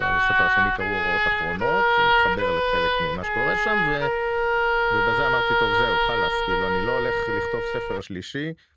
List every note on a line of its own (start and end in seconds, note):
0.00 0.79 F#4
0.79 1.59 G#4
1.60 2.37 A#4
2.37 3.17 B4
3.22 4.00 G#4
4.00 8.00 A#4